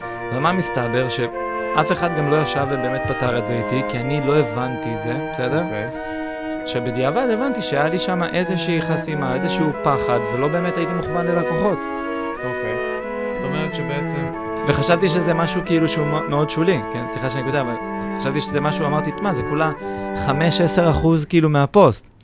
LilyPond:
<<
  \new Staff \with { instrumentName = "trumpet" } { \time 4/4 \tempo 4 = 91 d''2 c''4 d''4 | dis''4 f''2 g''4~ | g''4 fis''2.~ | fis''8. gis''4 fis''4 e''4~ e''16~ |
e''8. dis''4 cis''4 dis''4 e''16~ | e''4.~ e''16 cis''4 d''4 e''16~ | e''8. cis''2.~ cis''16 | d''4 cis''4 b'2 | }
  \new Staff \with { instrumentName = "flute" } { \time 4/4 ais'2 c''4 g'4~ | g'4 c''4 ais'2~ | ais'2 b'2~ | b'4.~ b'16 ais'4 b'4 cis''16~ |
cis''8. b'4 gis'8 ais'8 b'4~ b'16~ | b'8. a'8 gis'8 a'2 b'16~ | b'8. a'2.~ a'16~ | a'2 g'2 | }
  \new Staff \with { instrumentName = "horn" } { \time 4/4 f'1 | dis'2 d'4 dis'4~ | dis'1~ | dis'8. e'8 dis'8 cis'4 gis'4 fis'16~ |
fis'4.~ fis'16 e'4 fis'4 b16~ | b8. e'2 fis'4 e'16~ | e'1 | d'4 fis'4 d'2 | }
  \new Staff \with { instrumentName = "cello" } { \time 4/4 ais,4 ais4 a4 b4 | c'8 ais8 gis4 ais4 dis4~ | dis4 dis'4 b2~ | b8. e4 fis4 gis4 ais16~ |
ais8. b4 cis'4 b8 a8 gis16~ | gis16 fis8 e4 a4 gis8 fis8 gis16~ | gis8. a2~ a16 g4 | fis4 d4 g2 | }
>>